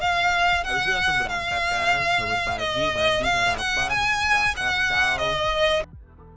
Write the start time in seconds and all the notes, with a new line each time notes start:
0.00 F5
0.63 F#5
1.28 F5
2.58 D#5
3.23 F5
3.58 F#5
3.89 G#5
4.56 F#5
5.17 D#5